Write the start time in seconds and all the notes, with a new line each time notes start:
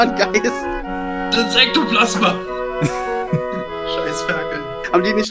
0.00 F#3 C#4 A#4 F#5
0.21 F#4
0.33 B4 G#5
0.42 C#3 C#5
0.59 F4 B4
0.81 F#3 C#4 A#4 F#5
1.64 F#4 C#5
2.45 B3 B4 D#5
2.68 E5
2.86 C#5 F#5
3.05 A#3
3.25 B3 B4 D#5
3.64 E3 G#4 E5
4.87 B3 F#4 D#5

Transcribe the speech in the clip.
ein Geist. Das Ektoplasma. Scheiß Ferkel. Haben die nicht